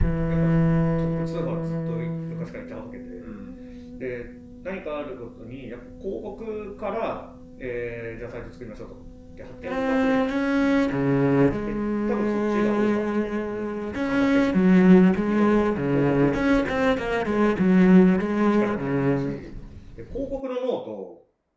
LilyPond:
\new Staff \with { instrumentName = "cello" } { \time 4/4 \tempo 4 = 99 e1 | b1~ | b1~ | b1 |
c'4 cis'4 cis4 gis4~ | gis2. cis'4 | fis4 gis4 cis4 cis'8 c'8 | ais8 gis8 fis4 gis4 cis4 | }